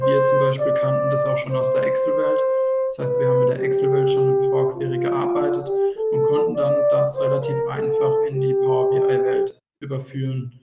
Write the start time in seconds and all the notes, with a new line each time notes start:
0.00 C5
0.58 D5
1.49 C5
2.98 B4
3.55 G4
4.75 F4
5.65 G4
5.95 A4
6.53 D5
7.14 C5
7.42 A#4
7.74 A4
8.32 G4